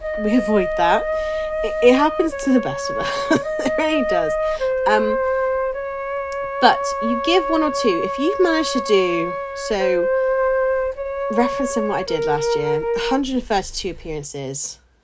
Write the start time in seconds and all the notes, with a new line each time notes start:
0.00 D#5
2.30 C#5
3.42 D#5
4.59 C5
5.73 C#5
9.78 C5
10.95 C#5
12.06 A#4